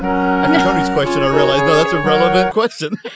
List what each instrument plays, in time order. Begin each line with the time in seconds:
0.00 bassoon F#3, clarinet C#4, oboe A#4, flute F#5
0.99 bassoon C#3, clarinet F4, oboe C#5, flute G#5
1.28 bassoon D#3, clarinet F#4
1.52 bassoon C#3, clarinet G#4
2.02 bassoon F#3, clarinet A#4, flute F#5